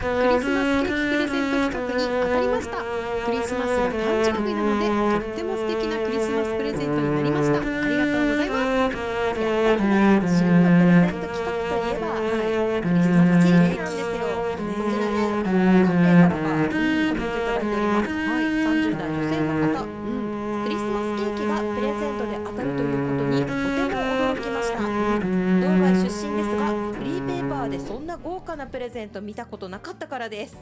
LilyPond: \new Staff \with { instrumentName = "cello" } { \time 4/4 \tempo 4 = 69 b8 cis'8 d'8 cis'8 b4 ais4 | b8 a8 gis4 a4.~ a16 d16~ | d8. d'4 c'8 ais8 a8 g8 f16~ | f8. ais4 a4 f4 ais16~ |
ais8. gis4 fis8 f8 dis8 dis'8 ais16~ | ais16 gis8 dis'4 dis4 gis4~ gis16~ | gis2 cis4 cis'8 c'8 | ais8 gis8 fis4 gis4 cis4 | }